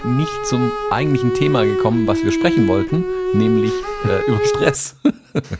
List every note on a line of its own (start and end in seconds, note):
0.00 0.95 G#4
0.96 1.91 F#4
1.92 2.87 E4
2.89 3.82 F#4
3.82 4.75 G#4